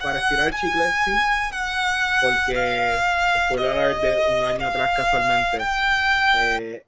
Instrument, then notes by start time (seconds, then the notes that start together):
violin
0.00 F#5
0.51 G#5
1.52 F#5
2.55 F5
3.56 D#5
4.59 F5
5.58 G5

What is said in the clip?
para estirar el chicle, sí, porque, spoiler alert, de un año atrás casualmente, eh,